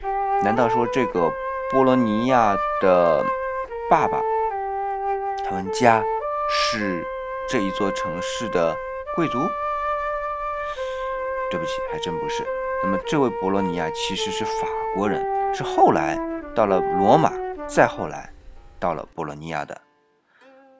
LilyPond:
\new Staff \with { instrumentName = "flute" } { \time 4/4 \tempo 4 = 106 g'4 a'8 b'8 c''2 | d''4 c''4. ais'8 a'4 | g'2 a'4 d''4 | c''1 |
d''2. c''4~ | c''4 ais'4 c''4 ais'4~ | ais'4 a'4. g'4 fis'8 | e'4 d'8 g'4 fis'8 d'4 | }